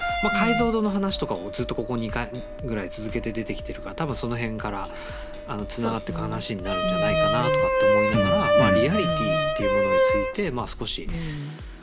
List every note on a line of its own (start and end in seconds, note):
0.00 0.73 F5
0.73 6.66 D5
6.66 7.40 D#5
7.42 8.13 C5
8.13 8.88 D5
8.91 9.61 D#5
9.61 10.35 C5